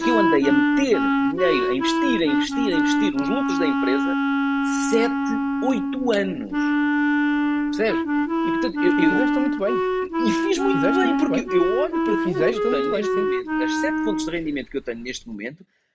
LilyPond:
\new Staff \with { instrumentName = "clarinet" } { \time 4/4 \tempo 4 = 134 e'4 d'4 cis'4 fis'4 | e'4 d'8 cis'8 d'4 cis'4~ | cis'1~ | cis'2~ cis'8 d'4.~ |
d'4. e'8 d'8 e'4 d'8~ | d'4. fis'4 e'4 cis'8~ | cis'4. fis'4 e'4 fis'8 | gis'4 fis'4 dis'2 | }